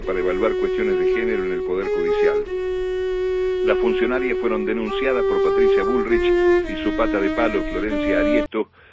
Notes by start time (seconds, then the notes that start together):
0.03 F#4
1.82 G#4
2.46 F#4
4.86 G4
6.08 F4
6.64 D#4
7.89 D4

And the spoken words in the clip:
para evaluar cuestiones de género en el Poder Judicial. Las funcionarias fueron denunciadas por Patricia Bullrich y su pata de palo Florencia Arieto,